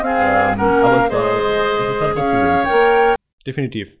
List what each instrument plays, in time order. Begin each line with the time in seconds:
0.00 bassoon C4, clarinet C4, oboe G#4, flute F5
0.56 bassoon A#3, clarinet C#4, oboe A#4, flute F#5
0.83 flute F5
1.08 bassoon G#3, clarinet G#4, oboe C5, flute D#5
2.15 bassoon C#4, oboe C#5, flute F5
2.64 clarinet A#4, flute G5
2.71 bassoon A#3